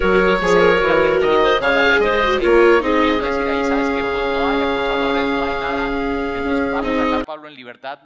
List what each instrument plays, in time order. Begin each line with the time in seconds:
0.00 bassoon F#3, viola F#4, clarinet A#4, oboe C#5
0.41 bassoon F3, clarinet G#4, viola G#4
0.58 clarinet A#4
0.77 bassoon E3, viola F#4
1.22 bassoon D#3, oboe D#5
1.42 clarinet C5
1.59 bassoon C#3, viola G#4, clarinet C#5, oboe F5
1.99 bassoon G#3, clarinet C5, oboe D#5
2.23 viola F#4
2.40 bassoon A#3, viola F4, clarinet A#4, oboe C#5
2.80 bassoon C4, viola D#4, clarinet G#4, oboe D#5
3.20 bassoon C#4, viola C#4, oboe F5
4.01 bassoon C#3
6.44 bassoon C#4
6.82 bassoon C4, viola D#4, oboe D#5